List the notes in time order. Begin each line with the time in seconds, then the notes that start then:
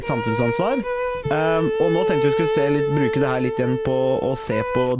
0.01 A#4
0.82 B4
1.22 A4
4.49 B4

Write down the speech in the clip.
et samfunnsansvar. Um, og nå tenkte vi skulle litt, bruke det her litt igjen på å se på